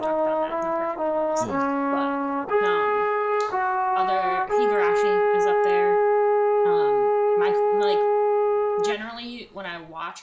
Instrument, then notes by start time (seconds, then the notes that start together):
trombone
0.00 D#4
0.50 E4
0.97 D#4
1.48 C#4
2.49 G#4
3.51 F#4
4.48 G#4